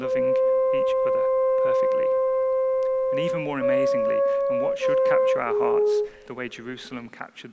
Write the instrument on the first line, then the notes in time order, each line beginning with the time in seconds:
horn
0.00 C5
3.58 C#5
4.80 C5
5.46 G#4